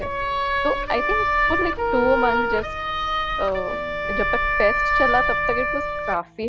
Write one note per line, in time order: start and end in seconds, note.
0.00 0.87 C#5
0.87 1.75 D5
1.77 2.62 A#4
2.62 3.50 D#5
3.54 6.17 D5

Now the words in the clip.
hai. so i think for like two months just uh, जब तक fest चला तब तक it was काफ़ी